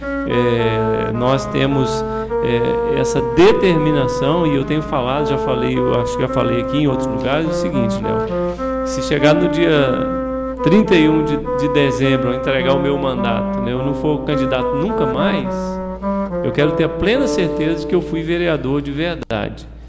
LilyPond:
\new Staff \with { instrumentName = "bassoon" } { \time 4/4 \tempo 4 = 105 cis'8 b8 a4 gis4 a4 | ais2 b2 | gis4 a4 b4 c'4 | c4 f8 g8 a8 f8 c'4 |
d'4 c'4. b8 a4 | b4 c'4 f4 g4 | c4 c'8 b8 a8 g8 fis4 | g8 f8 e4 d2 | }